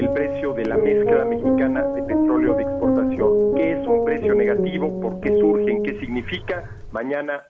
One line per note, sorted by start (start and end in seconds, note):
0.00 0.70 C#4
0.73 1.05 G#3
1.05 1.40 A#3
1.43 1.74 C4
1.74 2.09 C#4
2.10 2.45 D#4
2.46 2.81 C#4
2.82 3.17 C4
3.17 3.52 G#3
3.52 3.86 C#4
3.86 4.21 A#3
4.21 4.55 G#3
4.55 5.23 F#3
5.23 5.92 G#3